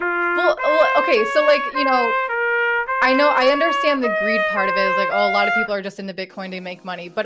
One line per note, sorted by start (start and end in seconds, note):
0.00 0.56 F4
0.58 1.15 C5
1.15 1.72 C#5
1.74 2.29 C5
2.29 2.86 A#4
2.87 3.40 C5
3.40 3.97 C#5
4.02 4.56 D#5
4.56 5.10 C5
5.10 5.67 F5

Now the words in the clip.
well, well, okay, so like you know, I know I understand the greed part of it. Is like, oh, a lot of people are just into Bitcoin to make money, but